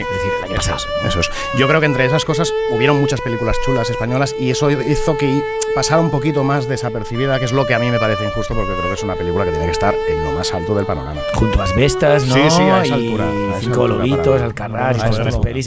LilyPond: \new Staff \with { instrumentName = "violin" } { \time 4/4 \tempo 4 = 132 b'4 d''2 cis''4 | b'4 a'2 b'4~ | b'4 a'2.~ | a'2.~ a'8. d''16~ |
d''2~ d''8. cis''4 a'16~ | a'1~ | a'8 d''8 b'8 cis''8 fis'8 gis'8 ais'4~ | ais'4 b'4 fis'4 gis'4 | }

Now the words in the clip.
Es decir, el año Eso pasado. es, ¿no? eso es. Yo creo que entre esas cosas hubieron muchas películas chulas españolas y eso hizo que pasara un poquito más desapercibida, que es lo que a mí me parece injusto porque creo que es una película que tiene que estar en lo más alto del panorama. Junto a Asbestas, ¿no? Sí, sí, a esa y altura, a esa Cinco altura Lobitos. Alcarrás, estas altura. pelis.